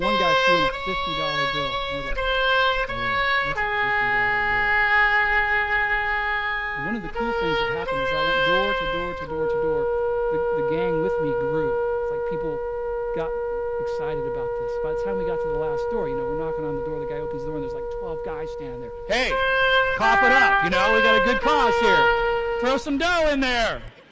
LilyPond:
\new Staff \with { instrumentName = "oboe" } { \time 4/4 \tempo 4 = 84 c''4 cis''2 c''4 | cis''4 gis'2.~ | gis'2 ais'4 c''4~ | c''4 ais'2.~ |
ais'1~ | ais'1~ | ais'2. c''4 | g'4 c''4 ais'2 | }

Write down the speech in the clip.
one guy threw in a $50 bill, and we're like, Whoa, that's a $50 bill. And one of the cool things that happened is I went door to door to door to door. The, the gang with me grew. It's like people got excited about this. By the time we got to the last door, you know, we're knocking on the door, the guy opens the door, and there's like 12 guys standing there. Hey, cough it up, you know, we got a good cause here. Throw some dough in there.